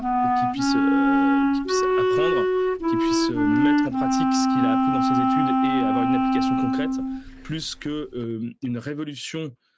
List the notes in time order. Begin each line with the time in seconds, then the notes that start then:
0.00 B3
0.54 C#4
1.65 F#4
2.80 E4
3.32 D4
3.89 C4